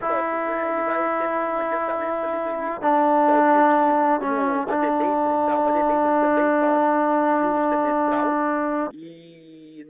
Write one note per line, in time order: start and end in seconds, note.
0.01 2.81 E4
2.81 4.20 D4
4.20 4.67 C#4
4.69 8.91 D4